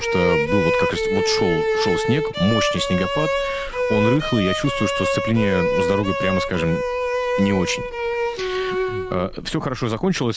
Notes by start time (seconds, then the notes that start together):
0.00 A#4
0.46 B4
0.93 A4
2.33 D5
2.76 C#5
3.72 B4
4.19 D#5
4.63 C#5
5.34 B4
6.03 C#5
6.53 B4
7.90 A#4
8.37 F#4